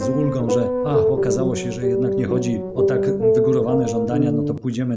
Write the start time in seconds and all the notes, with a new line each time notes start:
0.00 C4
0.47 B3
0.90 A3
1.16 G3
1.38 F#3
1.81 G3
2.28 F#3
2.76 G3
3.19 A3
3.67 A#3
4.10 D3